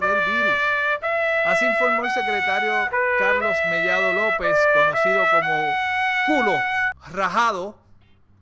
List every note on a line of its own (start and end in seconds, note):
0.00 1.01 D5
1.02 2.02 E5
2.02 2.91 F#5
2.91 3.40 B4
3.40 4.41 E5
4.42 4.93 D5
4.93 5.42 E5
5.42 6.92 F#5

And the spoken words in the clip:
del virus. Así informó el secretario Carlos Mellado López, conocido como culo rajado,